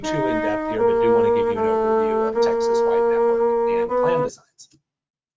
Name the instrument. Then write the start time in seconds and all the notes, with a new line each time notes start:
bassoon
0.02 D#4
0.78 A#3
1.54 A3
2.33 A#3
3.87 B3